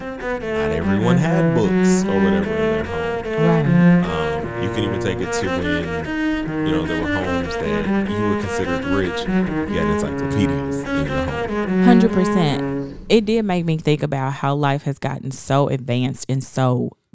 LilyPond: \new Staff \with { instrumentName = "cello" } { \time 4/4 \tempo 4 = 149 c'8 b8 a4 g8 f8 e4 | fis4 g4 a4 ais4 | a4 f4 ais4 ais,4~ | ais,4 ais8 c'8 d'8 ais8 dis'4 |
dis4 dis'8 d'8 c'8 ais8 gis8 g8 | gis4 ais8 c'8 cis'8 ais8 fis8 dis8 | gis4 cis2 cis'8 c'8 | ais8 gis8 fis4 gis4 cis4 | }